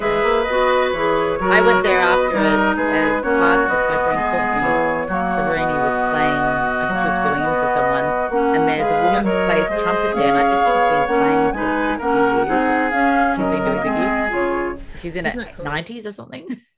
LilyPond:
<<
  \new Staff \with { instrumentName = "flute" } { \time 4/4 \tempo 4 = 130 e''4 dis''4 cis''2 | dis''2 b'4 cis''4 | dis''2 cis''2 | dis''2. cis''4 |
dis''2 fis''4 f''4 | dis''2 f''2 | fis''4 gis''4 fis''2 | f''4 dis''2 cis''4 | }
  \new Staff \with { instrumentName = "oboe" } { \time 4/4 b'2. ais'4 | b'4 ais'4 gis'4 fis'4~ | fis'4 gis'2 fis'4~ | fis'1~ |
fis'2. b'4 | cis''4 c''4 cis''2~ | cis''4 b'4 ais'4 gis'4~ | gis'4 ais'4 gis'2 | }
  \new Staff \with { instrumentName = "clarinet" } { \time 4/4 gis'4 fis'4 gis'4 fis'4~ | fis'4 dis'2 cis'4 | b2. ais4 | b2. ais4 |
b2 cis'4 gis'4 | ais'4 gis'2. | cis'4 dis'4 cis'4 dis'4 | cis'4. c'16 ais16 c'4 f'4 | }
  \new Staff \with { instrumentName = "bassoon" } { \time 4/4 gis8 ais8 b4 e4 fis4 | b4 g4 gis4 ais4 | b4 gis4 e4 fis4 | b,2. fis4 |
b2 ais4 gis4 | fis4 gis4 cis'4 b4 | ais4 gis4 ais4 c'4 | cis'4 fis4 gis4 cis4 | }
>>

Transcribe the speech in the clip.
yeah. I went there after a, a class because my friend Courtney Severini was playing, I think she was filling in for someone, and there's a woman who plays trumpet there, and I think she's been playing for 60 years. She's been doing the Isn't gig. She's in her cool? 90s or something.